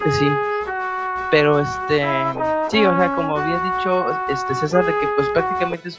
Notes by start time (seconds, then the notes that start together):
0.00 G#4
0.66 F#4
2.01 E4
2.38 D#4
2.72 C#4
3.35 F#4
4.72 G#4
5.37 F#4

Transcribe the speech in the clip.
que sí. Pero este, sí, o sea, como había dicho este César, de que pues prácticamente es